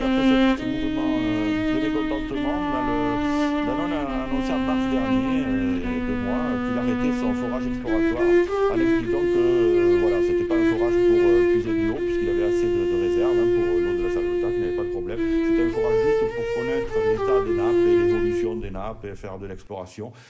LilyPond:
\new Staff \with { instrumentName = "viola" } { \time 4/4 \tempo 4 = 103 c'4 dis'2. | d'2. c'4~ | c'2 b2~ | b4. e'8 f'8 g'8 e'8 f'8~ |
f'2 e'8 f'4. | e'8 f'2.~ f'8~ | f'2 e'4 a'4 | ais'4 a'8 g'8 f'2 | }